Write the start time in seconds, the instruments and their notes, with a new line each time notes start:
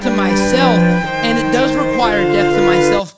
0.00 cello G3, viola D4, violin B4 G5
0.51 cello F3
1.02 cello D#3, viola D#4, violin C5
2.00 cello D3, viola F4, violin F5
2.51 violin B4